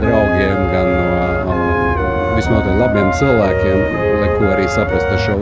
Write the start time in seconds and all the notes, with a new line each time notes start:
0.00 C4 G#4 D#5 G#5
0.49 C#4 C#5 F5
1.47 C4 F4 G#4 G#5
1.96 A#3 C#5 F#5
2.43 C4 D#4 D#5
2.93 C#4 F4 F5
3.20 G#4 C#5
3.41 F#3 A#4 D#5
3.92 G#3 G#4 C5
4.39 C#4 C#5 F5
4.88 A#3 A#4 F#5